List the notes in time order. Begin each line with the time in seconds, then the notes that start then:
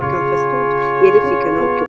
0.00 C#3 F4 G#4 C#5
1.23 C#4
1.58 B3